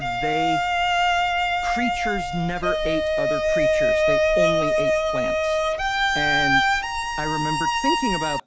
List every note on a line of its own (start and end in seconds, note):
0.00 2.62 F5
2.62 5.78 D#5
5.78 6.82 G5
6.82 8.40 A#5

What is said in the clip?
they creatures never ate other creatures. They only ate plants. And I remembered thinking about